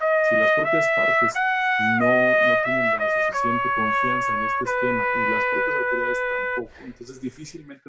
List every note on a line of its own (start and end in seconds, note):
0.00 0.64 D#5
0.64 1.31 E5
1.34 2.00 F#5
2.00 2.64 D#5
2.64 2.97 E5
2.98 3.32 D#5
3.33 4.65 C#5
4.65 6.65 B4